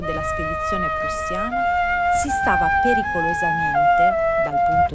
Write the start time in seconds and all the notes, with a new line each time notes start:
0.01 D#5
1.50 F5
2.27 G5
3.02 G#5
3.74 F5
4.10 E5
4.50 F5